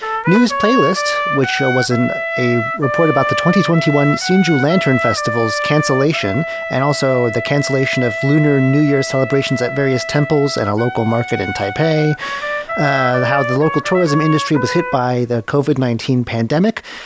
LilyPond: \new Staff \with { instrumentName = "trumpet" } { \time 4/4 \tempo 4 = 128 a'8 b'8 cis''4 d''4 fis''4 | e''2 d''2 | e''4 fis''4 e''4 d''4~ | d''4 e''2.~ |
e''1~ | e''2. fis''4~ | fis''2 cis''8 d''8 e''4 | d''4 cis''8 d''16 e''16 cis''4 b'4 | }